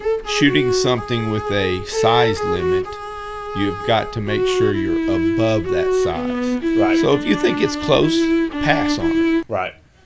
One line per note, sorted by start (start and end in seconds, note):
0.00 0.23 A4
0.24 0.46 G#4
0.46 0.94 F#4
0.96 1.91 G#4
1.92 2.36 A4
2.36 2.59 G#4
2.59 2.82 F#4
2.85 4.26 G#4
4.26 4.73 F#4
4.73 5.64 E4
5.64 6.11 F#4
6.13 6.60 B3
6.62 7.08 E4
7.08 8.02 D4
8.02 8.49 E4
8.52 8.99 D4
9.00 9.43 E4